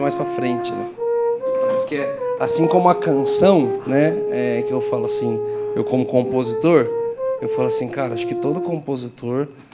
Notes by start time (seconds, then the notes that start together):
0.00 F4
0.97 A#4
1.40 C5
1.94 C#5
2.17 B4
2.38 A#4
2.87 G#4
3.56 G4
3.81 G#4
6.20 G4
6.43 A4
6.70 A#4
7.16 C5
7.38 A4
7.87 F4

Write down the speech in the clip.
mais pra frente, né? Parece que é assim como a canção, né? É, que eu falo assim, eu como compositor, eu falo assim, cara, acho que todo compositor